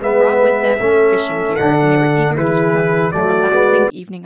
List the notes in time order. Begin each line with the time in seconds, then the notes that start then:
0.00 G#3 B3 B4 E5
0.79 A3 C#4 A4
1.55 D3 D4 F#5
2.35 E3 E4 G#4 B4
3.12 F#3 A3 F#4 D5
3.50 G#3 B3